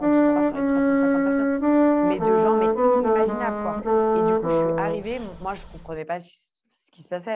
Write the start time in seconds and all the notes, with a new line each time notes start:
0.00 D4
0.53 C#4
1.60 D4
2.19 A3
2.74 B3
3.02 A3
3.26 G#3
3.84 A3
4.41 E3